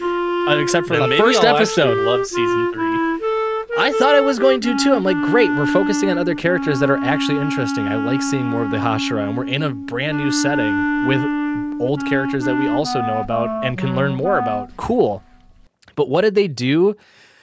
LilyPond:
\new Staff \with { instrumentName = "clarinet" } { \time 4/4 \tempo 4 = 131 f'2 a'2 | g'4 f'4 e'4 a'4 | ais'8 a'4 g'8 cis'4 d'4~ | d'2 cis'2~ |
cis'1~ | cis'2 d'2~ | d'2 cis'4 d'4 | b4 a4 fis4 b4 | }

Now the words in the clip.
uh, except for Then the maybe first I'll episode. actually love season three. I thought I was going to too. I'm like, great, we're focusing on other characters that are actually interesting. I like seeing more of the Hashira, and we're in a brand new setting with old characters that we also know about and can learn more about. Cool. But what did they do?